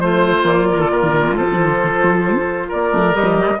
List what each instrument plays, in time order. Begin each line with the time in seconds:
0.00 bassoon A3, clarinet F4, flute C5, oboe C5
0.43 bassoon A#3, flute D5
0.71 oboe A#4
0.79 oboe A4
0.89 bassoon A#2, oboe A#4
1.35 bassoon F3, oboe A4, flute C5
2.68 bassoon A#3, oboe A#4, flute D5
2.91 bassoon A3
3.13 bassoon G3, clarinet G4, flute D#5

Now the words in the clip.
niño ha dejado de respirar y lo sacuden y se llama